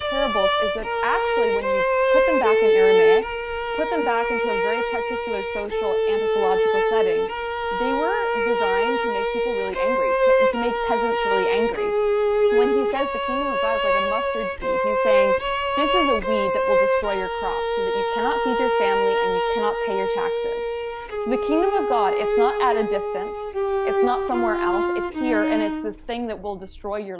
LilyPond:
\new Staff \with { instrumentName = "violin" } { \time 4/4 \tempo 4 = 74 d''4 ais'4 c''4 a'4 | ais'2. a'4~ | a'4 ais'2. | c''4 ais'4. gis'4. |
cis''2 c''4 cis''4 | c''4 ais'2.~ | ais'2 gis'2~ | gis'4 g'4 f'4 dis'4 | }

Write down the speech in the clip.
parables is that actually when you put them back in Aramaic, put them back into a very particular social anthropological setting, they were designed to make people really angry, to, to make peasants really angry. When he says the kingdom of God is like a mustard seed, he's saying this is a weed that will destroy your crop so that you cannot feed your family and you cannot pay your taxes. So the kingdom of God, it's not at a distance, it's not somewhere else, it's here, and it's this thing that will destroy your